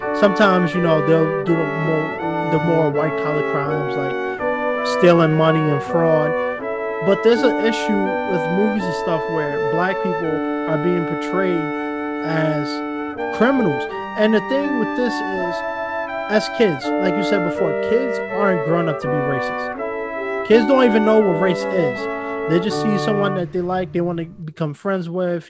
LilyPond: <<
  \new Staff \with { instrumentName = "trumpet" } { \time 4/4 \tempo 4 = 82 d''2 e''4 fis''4 | e''4 fis''4 d''4 cis''4 | d''4 e''4 fis''4 g''4 | a''2 fis''2~ |
fis''2 g''4 ais''4 | a''2 g''4 f''4 | e''2 d''4 e''4 | fis''4 e''2 d''4 | }
  \new Staff \with { instrumentName = "horn" } { \time 4/4 a'4 b'4 a'2~ | a'8 g'8 fis'4 b'4 ais'4 | b'4 a'2 b'4 | a'4 cis''4 d''2~ |
d''1~ | d''4 e''2 d''4~ | d''4 cis''4 b'4 a'8 g'8 | fis'4 b'4 a'2 | }
  \new Staff \with { instrumentName = "trombone" } { \time 4/4 fis'4 g'4 cis'4 d'4 | cis'2 d'8 e'8 fis'4~ | fis'4 e'4 d'2 | e'4 a'2.~ |
a'2 d'4 g'4~ | g'8 fis'8 e'2 a'4 | ais'4 a'8 g'8 fis'4 e'4 | d'4. cis'16 b16 cis'4 fis'4 | }
  \new Staff \with { instrumentName = "tuba" } { \time 4/4 d'4 g4. fis8 e8 d8 | a4 ais4 b4 fis4 | b4 cis'4 d'4 b4 | cis'4 a4 d'2~ |
d'2 ais8 a8 g4 | d'4 cis'2 d'4 | g4 a4 b4 cis'4 | d'4 g4 a4 d4 | }
>>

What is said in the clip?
Sometimes, you know, they'll do the more the more white collar crimes like stealing money and fraud. But there's an issue with movies and stuff where black people are being portrayed as criminals. And the thing with this is, as kids, like you said before, kids aren't grown up to be racist. Kids don't even know what race is. They just see someone that they like, they want to become friends with.